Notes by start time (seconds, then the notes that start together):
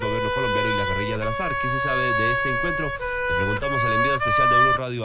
0.00 B4
1.20 C#5
2.99 B4
3.61 C#5
4.19 D5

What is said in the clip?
gobierno colombiano y la guerrilla de las FARC. ¿Qué se sabe de este encuentro? Le preguntamos al enviado especial de Blue Radio